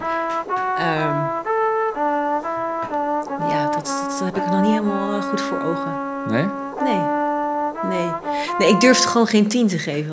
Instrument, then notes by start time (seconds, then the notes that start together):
trombone
0.00 E4
0.49 F#4
0.96 E4
1.45 A4
1.94 D4
2.43 E4
2.89 D4
3.28 C#4
3.38 D4
3.84 C#4
4.37 D4
4.83 C#4
6.79 D4
7.74 E4
8.23 D4
8.46 F4